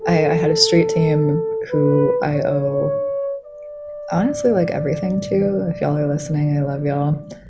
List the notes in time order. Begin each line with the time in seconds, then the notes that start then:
0.00 A4
1.69 B4
2.31 C#5
3.43 D5